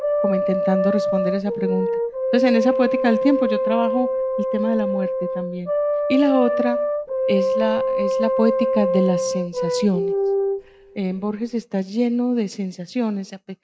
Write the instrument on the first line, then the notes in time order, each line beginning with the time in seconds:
horn
0.00 D5
1.45 A#4
2.12 C5
5.65 D5
7.07 C5
9.52 B4
9.91 G4